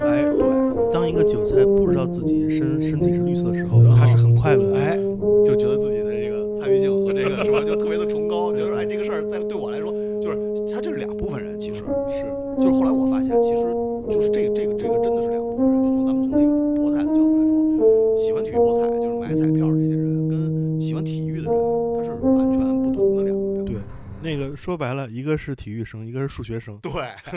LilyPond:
\new Staff \with { instrumentName = "tuba" } { \time 4/4 \tempo 4 = 81 d'8 c'8 ais8 gis8 g8 f8 dis4 | f4 ais,4 g4 gis4~ | gis4 g4 gis2~ | gis1 |
cis'4 c'4 ais4 gis4 | ais4 c'4 d'4 dis'4 | a4 ais4 dis2~ | dis4 ais4 c'4 g4 | }